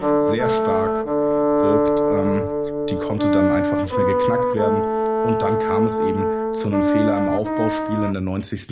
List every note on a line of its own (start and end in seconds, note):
0.00 0.35 D3
0.37 1.04 A3
1.04 3.16 D3
3.17 3.87 D4
3.90 4.56 B3
4.56 6.67 A3
6.70 7.41 D4
7.43 8.13 D#4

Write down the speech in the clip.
sehr stark wirkt, ähm, die konnte dann einfach nicht mehr geknackt werden. Und dann kam es eben zu einem Fehler im Aufbauspiel in der 90.